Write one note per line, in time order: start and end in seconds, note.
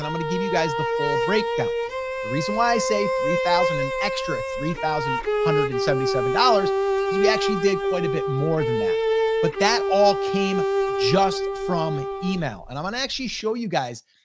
0.00 1.89 A#4
1.89 4.74 C5
4.76 5.23 A#4
5.25 5.71 G#4
5.71 8.57 G4
8.58 9.53 A4
9.54 12.39 G4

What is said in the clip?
And I'm going to give you guys the full breakdown. The reason why I say 3000 an extra $3,177 because we actually did quite a bit more than that. But that all came just from email. And I'm going to actually show you guys